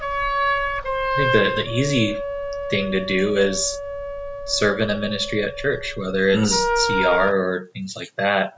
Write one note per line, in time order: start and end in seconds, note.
0.00 0.81 C#5
0.84 1.64 C5
1.64 6.50 C#5
6.50 7.31 A#4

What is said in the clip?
think the, the easy thing to do is serve in a ministry at church, whether hmm. it's CR or things like that.